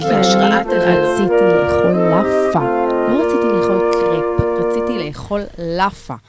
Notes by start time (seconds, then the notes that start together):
0.00 F3 C4 A4 F5
0.62 A3 F4 C5
1.27 A#3 A#4 D5
1.89 C4 D#4 A4 D#5
2.21 G4
2.56 A3 C4 F4 F5
2.86 D#5
3.16 A#3 D5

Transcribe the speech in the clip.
כי בהשראת אני על... על- רציתי לאכול לאפה. לא רציתי לאכול קרפ, רציתי לאכול לאפה.